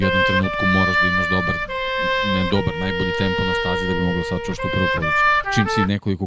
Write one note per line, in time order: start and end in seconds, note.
0.01 0.42 C5
0.42 1.68 D5
1.68 2.53 C5
2.53 4.55 A#4
4.57 5.00 C5
5.01 5.43 D5
5.44 5.64 G4
5.64 5.86 A4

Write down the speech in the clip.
jednom trenutku moraš da imaš dobar ne dobar, najbolji tempo na stazi da bi mogao da sačuvaš tu prvu poziciju. Čim si nekoliko